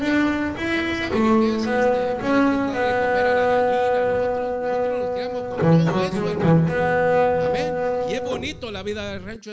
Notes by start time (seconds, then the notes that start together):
0.00 D4
0.57 E4
1.13 A3
1.65 B3
2.21 C#4
2.72 B3
5.61 E3
5.91 F#3
6.15 G#3
6.42 E3
6.68 B3